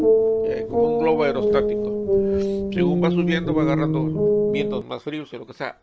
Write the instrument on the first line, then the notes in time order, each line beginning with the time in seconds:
tuba
0.00 A3
0.72 A#3
1.37 G#3
2.05 G3
2.74 F3
3.45 D#3
4.14 G#3